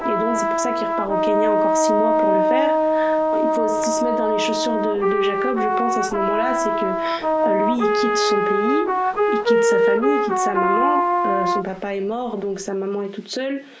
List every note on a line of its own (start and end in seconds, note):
0.00 1.08 E4
1.08 4.97 D#4
5.01 5.56 G4
5.56 6.11 F#4
6.13 7.21 E4
7.21 7.77 D#4
7.79 8.86 G#4
8.86 9.14 F#4
9.16 9.43 G#4
9.44 10.00 A#4
10.02 10.29 G#4
10.29 10.54 F#4
10.54 11.65 F4